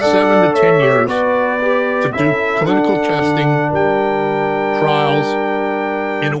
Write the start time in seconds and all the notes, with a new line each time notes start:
0.00 D4 A4 D5 F#5
0.53 A3 C#5 E5
0.79 G4
1.05 B3 F#4 B4 D5
1.61 G4
2.12 C#4 E4 A4 E5
2.64 D4 F#5
3.18 D3
3.69 G3 A#4 G5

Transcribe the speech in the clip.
seven to ten years to do clinical testing, trials, in